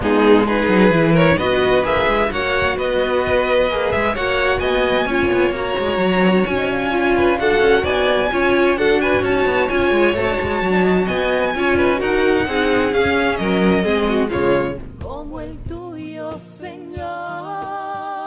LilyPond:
<<
  \new Staff \with { instrumentName = "violin" } { \time 4/4 \tempo 4 = 130 gis'4 b'4. cis''8 dis''4 | e''4 fis''4 dis''2~ | dis''8 e''8 fis''4 gis''2 | ais''2 gis''2 |
fis''4 gis''2 fis''8 gis''8 | a''4 gis''4 a''2 | gis''2 fis''2 | f''4 dis''2 cis''4 | }
  \new Staff \with { instrumentName = "violin" } { \time 4/4 dis'4 gis'4. ais'8 b'4~ | b'4 cis''4 b'2~ | b'4 cis''4 dis''4 cis''4~ | cis''2.~ cis''8 b'8 |
a'4 d''4 cis''4 a'8 b'8 | cis''1 | dis''4 cis''8 b'8 ais'4 gis'4~ | gis'4 ais'4 gis'8 fis'8 f'4 | }
  \new Staff \with { instrumentName = "viola" } { \time 4/4 b4 dis'4 e'4 fis'4 | gis'4 fis'2. | gis'4 fis'2 f'4 | fis'2. f'4 |
fis'2 f'4 fis'4~ | fis'4 f'4 fis'2~ | fis'4 f'4 fis'4 dis'4 | cis'2 c'4 gis4 | }
  \new Staff \with { instrumentName = "cello" } { \time 4/4 gis4. fis8 e4 b4 | ais8 gis8 ais4 b2 | ais8 gis8 ais4 b4 cis'8 b8 | ais8 gis8 fis4 cis'2 |
d'8 cis'8 b4 cis'4 d'4 | cis'8 b8 cis'8 gis8 a8 gis8 fis4 | b4 cis'4 dis'4 c'4 | cis'4 fis4 gis4 cis4 | }
>>